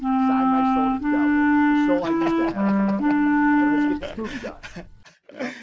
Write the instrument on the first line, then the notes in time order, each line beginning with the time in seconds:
clarinet
0.00 C4
1.00 D4
2.02 E4
2.51 G3
2.99 D4